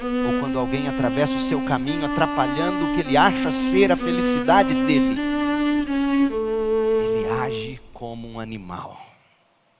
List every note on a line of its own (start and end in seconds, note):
0.00 0.43 B3
0.43 1.84 C4
1.87 3.04 D4
3.04 3.98 C4
3.99 4.45 B3
4.45 5.15 C4
5.15 5.86 D4
5.86 6.30 C#4
6.30 7.70 A3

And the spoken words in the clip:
ou quando alguém atravessa o seu caminho atrapalhando o que ele acha ser a felicidade dele, ele age como um animal.